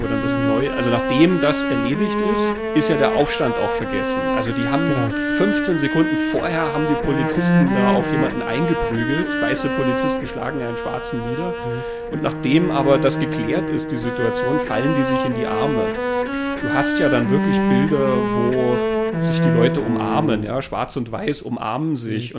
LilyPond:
\new Staff \with { instrumentName = "cello" } { \time 4/4 \tempo 4 = 94 cis'4 c'4 cis'4 gis4 | a4 ais4 c'4 cis'4 | d'4 dis'4 ais4 dis8 f8 | g8 dis8 ais4 dis'8 d'8 c'4 |
ais2. dis4~ | dis2 b4 c'4 | a4 b8 cis'8 d'4 g4 | gis4 a4 e4 a,4 | }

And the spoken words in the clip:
wo dann das mhm. Neue, also nachdem das erledigt ist, ist ja der Aufstand auch vergessen. Also die haben genau. 15 Sekunden vorher haben die Polizisten da auf jemanden eingeprügelt. Weiße Polizisten schlagen einen Schwarzen nieder. Mhm. Und nachdem aber das geklärt ist, die Situation, fallen die sich in die Arme. Du hast ja dann wirklich Bilder, wo sich die Leute umarmen, ja, schwarz und weiß umarmen sich mhm.